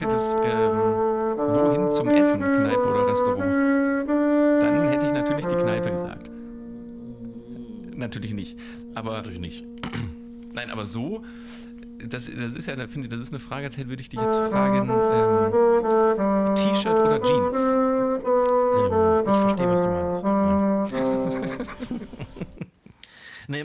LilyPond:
\new Staff \with { instrumentName = "bassoon" } { \time 4/4 \tempo 4 = 89 a2 d4 d'8 cis'8 | b4 cis'4 d'2 | f4 ais2.~ | ais1~ |
ais1~ | ais4 a8 g8 a4 ais8 a8 | g4 a8 b8 c'4 b4 | a8 g8 f4 g4 c4 | }